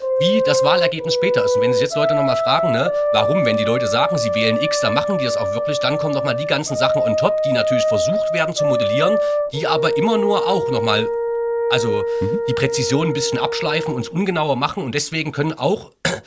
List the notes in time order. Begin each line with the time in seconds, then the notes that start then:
0.00 C5
0.97 B4
1.90 E5
2.84 D5
6.66 D#5
8.56 D5
9.53 A#4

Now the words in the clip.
wie das Wahlergebnis später ist. Und wenn sich jetzt Leute nochmal fragen, ne, warum, wenn die Leute sagen, sie wählen X, dann machen die das auch wirklich, dann kommen nochmal die ganzen Sachen on top, die natürlich versucht werden zu modellieren, die aber immer nur auch nochmal also mhm. die Präzision ein bisschen abschleifen, uns ungenauer machen und deswegen können auch